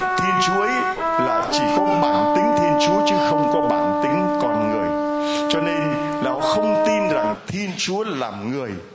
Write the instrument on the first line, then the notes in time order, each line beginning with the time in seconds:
trombone
0.00 F#4
0.98 E4
1.50 D4
6.38 D#4